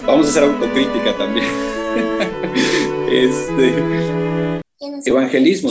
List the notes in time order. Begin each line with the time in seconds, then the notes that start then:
0.00 G#3 B3 B4 E5
0.59 D5
1.15 A3 C#4 C#5
1.74 E4 A4
2.30 D3 F#4 B4
3.46 E3 E4 G#4
4.06 D4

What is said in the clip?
vamos a hacer autocrítica también. este, evangelismo,